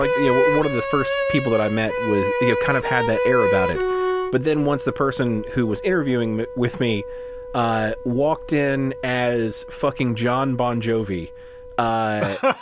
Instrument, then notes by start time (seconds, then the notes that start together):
violin
0.01 B4
0.61 C#5
1.88 B4
2.81 A#4
3.12 B4
3.74 F#4
4.36 B4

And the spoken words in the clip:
like you know, one of the first people that I met was you know kind of had that air about it. But then once the person who was interviewing m- with me uh, walked in as fucking John Bon Jovi, uh,